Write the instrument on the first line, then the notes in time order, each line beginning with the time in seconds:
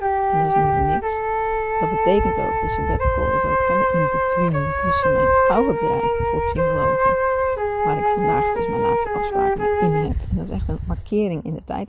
flute
0.00 G4
1.01 A4
2.99 C5
4.52 C#5
5.02 C5
5.54 A#4
6.56 C5
7.57 G#4
8.55 A#4
9.05 G#4
9.31 G4
9.58 G#4